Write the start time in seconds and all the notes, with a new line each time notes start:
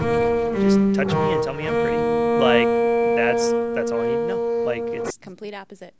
0.00 A#3
0.54 G3
1.10 D#3
1.66 A#3